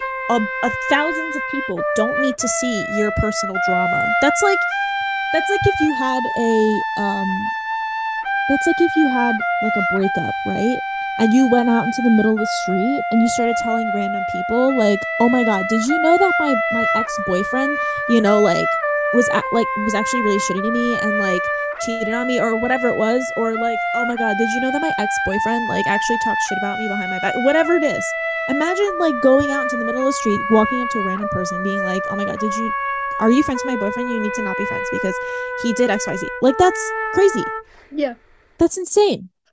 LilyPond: \new Staff \with { instrumentName = "trumpet" } { \time 4/4 \tempo 4 = 51 c''4. d''8 e''4 f''4 | g''4 a''2 g''4 | f''8 g''2 f''4.~ | f''8 e''4 f''8 e''8 d''4 e''8 |
d''8 c''4 d''4 e''4. | f''8 g''4 a''4 fis''4 e''8~ | e''8 d''4 cis''4 d''4 cis''8~ | cis''8 b'2~ b'8 a'4 | }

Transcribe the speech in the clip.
a, a thousands of people don't need to see your personal drama. That's like that's like if you had a um that's like if you had like a breakup right and you went out into the middle of the street and you started telling random people like oh my god did you know that my my ex-boyfriend you know like was at, like was actually really shitty to me and like cheated on me or whatever it was? Or like oh my god did you know that my ex-boyfriend like actually talked shit about me behind my back? Whatever it is. Imagine like going out into the middle of the street walking up to a random person being like oh my god did you are you friends with my boyfriend? You need to not be friends because he did xyz like that's crazy. Yeah. That's insane